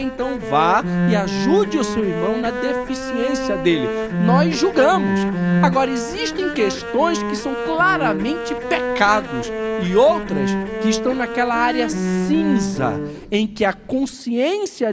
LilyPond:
\new Staff \with { instrumentName = "cello" } { \time 4/4 \tempo 4 = 146 c'8 b8 a4 f4 g4 | gis4 a4 b4 c'4~ | c'4 a4 f4 ais8 a8 | g4 f4 ais4 dis'8 d'8 |
c'8 ais8 gis4 ais4 dis4 | ais4 b4 c'8 ais8 a4 | ais8 gis8 g4 a4 ais4 | dis'4 fis4 g4 d4 | }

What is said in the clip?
então vá e ajude o seu irmão na deficiência dele. Nós julgamos. Agora, existem questões que são claramente pecados e outras que estão naquela área cinza, em que a consciência